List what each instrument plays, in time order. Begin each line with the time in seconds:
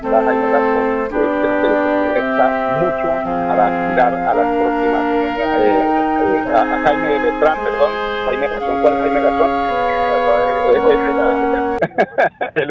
0.00 bassoon A3, clarinet C4, oboe A4, flute C5
1.09 bassoon B3, clarinet D4, oboe G4, flute D5
2.15 bassoon C4, clarinet C4, flute E5
3.23 bassoon F3, oboe G#4, flute F5
4.30 bassoon A#3, clarinet D4, oboe A#4
5.36 bassoon D#4, clarinet D#4, flute G5
6.45 bassoon C4, oboe G#4, flute G#5
7.53 bassoon G#3, clarinet G#4, oboe C5
8.59 bassoon C#4, oboe C#5, flute F5
9.67 bassoon B3
10.72 bassoon A#3, clarinet C#4, flute F#5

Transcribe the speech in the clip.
está Jaime Garzón, eh, creo que les está mucho para aspirar a las próximas, eh, a, a Jaime Beltrán, perdón, Jaime Garzón, ¿cuál es Jaime Garzón? El